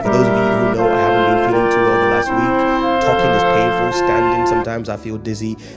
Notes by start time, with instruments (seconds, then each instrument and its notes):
0.00 bassoon G3, clarinet G4, oboe A#4, flute E5
0.77 bassoon A3, clarinet F4, oboe C5, flute F5
1.50 bassoon A#3, oboe D5, flute G5
2.24 bassoon C4, clarinet E4, oboe C5
2.81 flute F5
3.00 clarinet A4
3.17 bassoon F3
3.89 bassoon F4, clarinet F4, flute A5